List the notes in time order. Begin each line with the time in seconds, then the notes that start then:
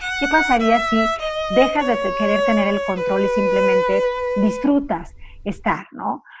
0.00 F#5
0.59 E5
1.19 D#5
1.79 C#5
2.96 B4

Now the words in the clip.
¿Qué pasaría si dejas de querer tener el control y simplemente disfrutas estar, ¿no?